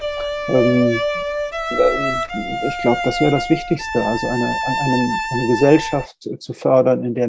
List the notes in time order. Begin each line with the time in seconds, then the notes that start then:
0.00 D5
1.52 E5
2.29 F5
3.78 A5